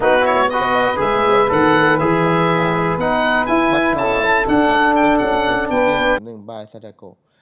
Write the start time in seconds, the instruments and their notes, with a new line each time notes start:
0.00 tuba B3, trombone D#4, saxophone F#4, oboe B4
0.21 trombone E4, oboe C#5
0.49 trombone F#4, saxophone B4, oboe D#5
0.96 tuba G#3, trombone G#4, oboe E5
1.48 tuba D#3, trombone A4, oboe F#5
1.98 tuba E3, trombone G#4, oboe E5
2.97 tuba B3, trombone D#4, oboe F#5
3.45 tuba E4, trombone E4, oboe G#5
3.96 tuba C#4, saxophone A4, oboe A5
4.46 trombone D4, tuba D4, oboe F#5
4.95 oboe G5
5.18 tuba C#4, oboe F#5
5.69 tuba B3, saxophone B4, oboe G5